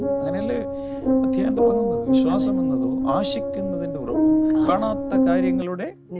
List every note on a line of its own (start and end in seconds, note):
0.00 1.02 C#4
1.04 1.55 C4
1.57 2.06 A#3
2.06 3.05 C4
3.05 4.06 C#4
4.12 4.63 D#4
4.64 5.11 C#4
5.11 5.62 C4